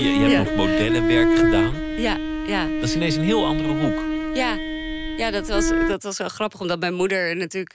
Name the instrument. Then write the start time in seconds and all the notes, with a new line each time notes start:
viola
0.00 C#4
0.45 D#4
0.87 E4
1.72 D#4
5.52 E4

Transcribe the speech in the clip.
Je, je hebt ja. nog modellenwerk gedaan. Ja, ja. Dat is ineens een heel andere hoek. Ja, ja dat, was, dat was wel grappig, omdat mijn moeder natuurlijk.